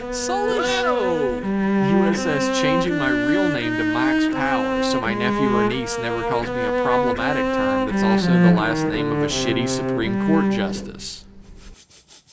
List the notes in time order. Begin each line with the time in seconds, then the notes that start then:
0.00 B3
1.42 G3
2.16 C4
2.88 D4
3.61 D#4
4.31 C4
5.06 G#3
5.71 A#3
6.45 B3
7.17 C4
7.90 G3
8.22 F3
8.58 D#3
8.95 D3
9.30 C3
10.03 G3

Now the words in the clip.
Sully? Whoa! USS changing my real name to Max Power so my nephew or niece never calls me a problematic term that's also the last name of a shitty Supreme Court justice.